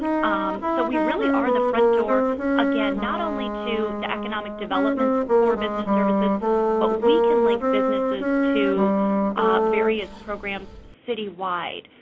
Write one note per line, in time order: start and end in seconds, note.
0.00 0.58 D#4
0.61 0.90 E4
0.91 1.18 D#4
1.18 1.43 C#4
1.43 1.72 B3
1.74 2.04 A#3
2.07 2.36 C4
2.38 2.95 C#4
2.95 4.69 G#3
4.69 4.95 C#4
4.95 5.25 C4
5.28 5.55 A#3
5.55 5.84 G#3
5.85 6.40 G3
6.40 6.98 A3
7.01 7.59 A#3
7.59 8.17 C4
8.20 8.75 C#4
8.75 9.34 G3
9.36 9.94 A3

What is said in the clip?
Um, so we really are the front door again, not only to the economic development's core business services, but we can link businesses to uh, various programs citywide.